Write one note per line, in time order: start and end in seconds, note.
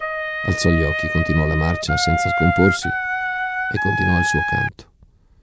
0.00 1.85 D#5
1.87 2.81 F5
2.81 3.75 F#5
3.75 4.69 G#5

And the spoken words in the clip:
alzò gli occhi, continuò la marcia senza scomporsi e continuò il suo canto.